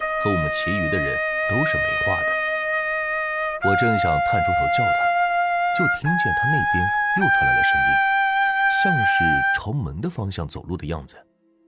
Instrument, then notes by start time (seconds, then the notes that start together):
trumpet
0.00 D#5
3.61 F5
6.03 G#5
7.20 G5